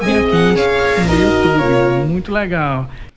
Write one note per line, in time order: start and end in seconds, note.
0.00 0.56 C4
0.00 1.04 G#4
0.00 0.53 D#5
0.00 0.26 G#5
0.31 0.57 F#5
0.54 1.07 C#4
0.54 1.06 C#5
0.54 1.07 F5
1.07 1.58 D#4
1.07 1.58 F#4
1.07 2.09 A#4
1.07 1.57 D#5
1.57 2.09 A#3
1.57 2.10 F4
1.57 2.09 C#5